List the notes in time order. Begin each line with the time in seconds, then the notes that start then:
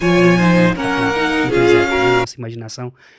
0.00 F3 F4 C#5 G#5
0.37 D#4 C5
0.74 A#3 C#4 A#4 F#5
1.15 D#4
1.49 C#4 F4 G#4 F5
1.88 F#4 A#4